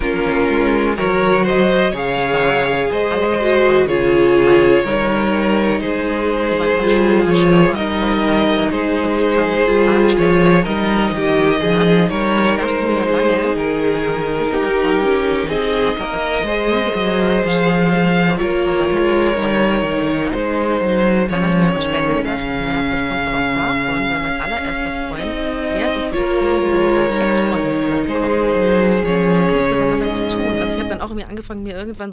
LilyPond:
<<
  \new Staff \with { instrumentName = "violin" } { \time 4/4 \tempo 4 = 62 ais'4 cis''8 dis''8 f''4 dis''4 | cis''2 c''4. cis''8 | dis''4 c''4. cis''8 dis''4~ | dis''8 cis''8 c''4 ais'2 |
dis''2 f''4 cis''4~ | cis''4 c''4 cis''4 f''4~ | f''2 dis''4 cis''4~ | cis''4 c''4 cis''4 dis''4 | }
  \new Staff \with { instrumentName = "violin" } { \time 4/4 f'4 ais'8 c''8 cis''4 c''4 | gis'4 ais'4 gis'2 | ais'4 gis'2 ais'8 g'8 | gis'8 ais'4 gis'4. g'4 |
gis'8 ais'8 c''2 ais'4~ | ais'4 gis'2.~ | gis'2. ais'4~ | ais'4 gis'2. | }
  \new Staff \with { instrumentName = "viola" } { \time 4/4 cis'4 fis'4 gis'4. fis'8 | f'4 dis'2 f'4 | dis'2 f'4 dis'4~ | dis'1~ |
dis'4 gis'2 f'4 | dis'2 cis'2~ | cis'2 dis'4 f'4 | dis'2 cis'2 | }
  \new Staff \with { instrumentName = "cello" } { \time 4/4 ais8 gis8 fis4 cis4 gis4 | cis4 g4 gis4 g8 f8 | g4 gis4 g8 f8 g8 dis8 | f8 g8 gis4 dis4 dis'8 cis'8 |
c'8 ais8 gis8 fis8 f4 ais8 gis8 | g8 dis8 gis8 fis8 f8 dis8 cis4~ | cis4 cis'4 c'4 ais8 gis8 | g8 dis8 gis8 fis8 f8 cis8 gis,4 | }
>>